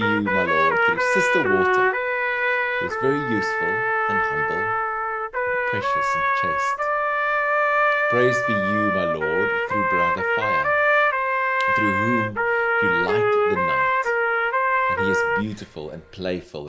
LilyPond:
\new Staff \with { instrumentName = "trumpet" } { \time 4/4 \tempo 4 = 124 ais'8 b'8 cis''8 ais'8 b'4 fis'4 | b'2 a'2~ | a'2. b'4 | cis''2 d''2~ |
d''2. ais'4 | c''4 ais'8 c''8 d''4 c''4~ | c''4. ais'4. gis'4 | c''4 ais'4 c''4 ais'4 | }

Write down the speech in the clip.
you, my Lord, through Sister Water, who is very useful and humble and precious and chaste. Praised be you, my Lord, through Brother Fire, through whom you light the night, and he is beautiful and playful